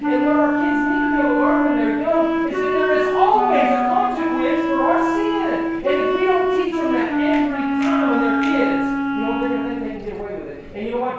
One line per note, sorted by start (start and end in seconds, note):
0.00 2.08 D4
2.08 2.50 E4
2.51 3.32 F#4
3.32 4.16 B3
4.16 5.82 E4
5.83 6.67 F#4
6.68 7.08 E4
7.08 7.48 D4
7.48 9.98 C#4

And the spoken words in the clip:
And what our kids need to be able to learn when they're young is that there is always a consequence for our sin. And if we don't teach them that every time when they're kids, you know what? They're going to think they can get away with it. And you know what?